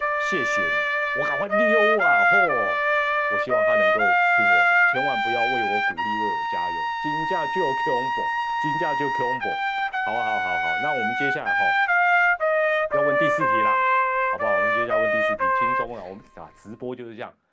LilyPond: \new Staff \with { instrumentName = "trumpet" } { \time 4/4 \tempo 4 = 121 d''2. dis''4 | f''4 d''2 dis''4 | f''2 g''2 | ais''1~ |
ais''2. g''4 | fis''2. g''4 | f''4 dis''4 d''4 c''4~ | c''4 d''4 dis''4 c''4 | }